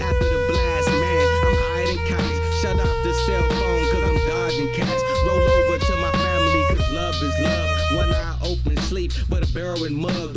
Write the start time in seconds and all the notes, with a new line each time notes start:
0.00 B4
1.95 A#4
4.87 C5
5.78 C#5
6.77 D#5